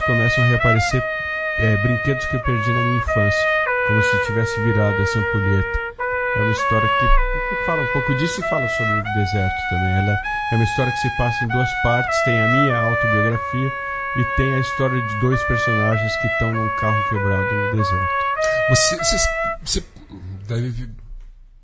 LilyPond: \new Staff \with { instrumentName = "trumpet" } { \time 4/4 \tempo 4 = 98 dis''4 e''16 f''16 dis''2~ dis''8 | cis''4 dis''4 b'4 ais'4~ | ais'4.~ ais'16 b'4 cis''4 b'16~ | b'4.~ b'16 e''4 fis''4~ fis''16~ |
fis''8. gis''2 fis''4 e''16~ | e''8. d''4 cis''2~ cis''16~ | cis''4 d''4 e''4 cis''4 | b'4 cis''4 dis''4 e''4 | }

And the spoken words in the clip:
começam a reaparecer eh, brinquedos que eu perdi na minha infância, como se tivesse virado essa ampulheta. É uma história que, que fala um pouco disso e fala sobre o deserto também. Ela é uma história que se passa em duas partes: tem a minha autobiografia e tem a história de dois personagens que estão num carro quebrado no deserto. Você, você, você deve,